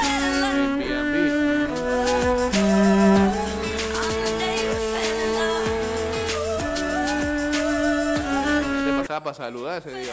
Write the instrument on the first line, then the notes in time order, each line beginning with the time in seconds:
cello
0.00 C#4
0.87 D4
1.68 B3
2.51 G3
3.30 A3
6.60 D4
8.24 C#4
8.43 D4
8.62 C#4